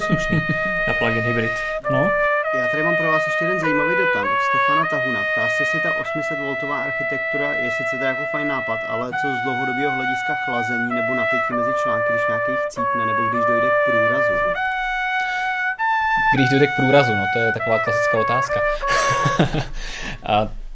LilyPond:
\new Staff \with { instrumentName = "trumpet" } { \time 4/4 \tempo 4 = 99 dis''2. d''4 | dis''2 b'4 cis''4 | dis''2 e''2~ | e''2. fis''4~ |
fis''2 e''4 d''4~ | d''4 cis''4 d''2 | fis''2 a''4 fis''4~ | fis''4 e''8 d''8 cis''8 d''8 cis''4 | }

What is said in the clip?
slušný na plug-in hybrid. No. Já tady mám pro vás ještě jeden zajímavý dotaz od Stefana Tahuna. Ptá se, jestli ta 800V architektura je sice teda jako fajn nápad, ale co z dlouhodobého hlediska chlazení nebo napětí mezi články, když nějaký chcípne nebo když dojde k průrazu? Když dojde k průrazu, no to je taková klasická otázka. a